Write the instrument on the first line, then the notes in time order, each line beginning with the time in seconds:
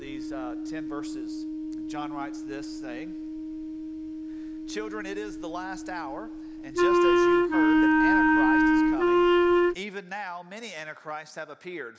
clarinet
0.00 D#4
6.75 F4
7.48 D#4
8.97 F4